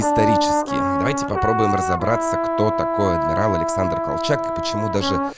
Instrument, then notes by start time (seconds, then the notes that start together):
trombone
0.00 D4
0.66 C#4
1.34 F#4
2.00 E4
4.99 C#4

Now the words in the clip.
исторические. Давайте попробуем разобраться, кто такой адмирал Александр Колчак и почему даже